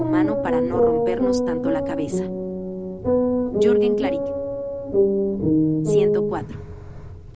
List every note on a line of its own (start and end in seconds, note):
0.00 0.23 D#4
0.23 0.47 C#4
0.47 0.71 B3
0.73 1.18 A#3
1.18 1.63 B3
1.63 2.10 C#4
2.10 3.04 F#3
3.04 3.51 B3
3.53 4.00 G#3
4.00 4.92 C#4
4.92 5.39 G3
5.42 5.85 D#3
5.85 6.32 G#3